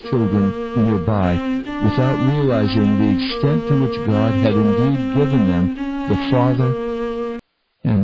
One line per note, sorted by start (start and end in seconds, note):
0.03 1.21 A#3
1.21 1.62 C4
1.66 2.48 D4
2.49 3.30 C4
3.30 4.09 A#3
4.09 4.50 C4
4.50 4.91 A#3
4.93 5.75 C4
5.76 6.58 C#4
6.58 7.39 A#3